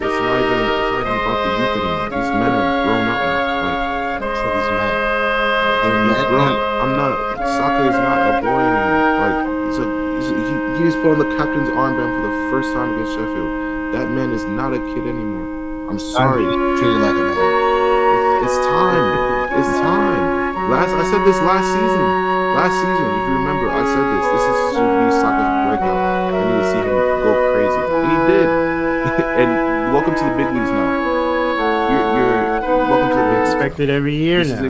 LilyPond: <<
  \new Staff \with { instrumentName = "flute" } { \time 4/4 \tempo 4 = 57 dis''2 f''2 | dis''2. f''4 | g''4 gis''2.~ | gis''1~ |
gis''8 ais''4 gis''2 ais''8~ | ais''2~ ais''8 gis''4 fis''8~ | fis''4 e''8 dis''4 gis''4.~ | gis''2 fis''2 | }
  \new Staff \with { instrumentName = "oboe" } { \time 4/4 ais'4 c''4 cis''2 | c''2. cis''8 c''8 | ais'4 c''2.~ | c''2.~ c''8 cis''8~ |
cis''4. dis''4 cis''4.~ | cis''1~ | cis''8 b'8 ais'8 b'2~ b'8~ | b'4 cis''2 b'8 a'8 | }
  \new Staff \with { instrumentName = "clarinet" } { \time 4/4 g'4 gis'2.~ | gis'1 | dis'1~ | dis'2.~ dis'8 f'8~ |
f'8 fis'2 f'4 fis'8~ | fis'2~ fis'8 gis'4 cis'8~ | cis'8 fis'2 e'4.~ | e'2. dis'4 | }
  \new Staff \with { instrumentName = "bassoon" } { \time 4/4 dis'4 gis4 cis'4 cis4 | gis2. cis'4 | dis'4 gis2.~ | gis2.~ gis8 cis'8~ |
cis'8 ais4 b4 cis'4 fis8~ | fis2~ fis8 cis'8 b8 ais8 | gis8 fis4 b4 e4 e'8~ | e'8 dis'8 cis'8 b8 a4 b4 | }
>>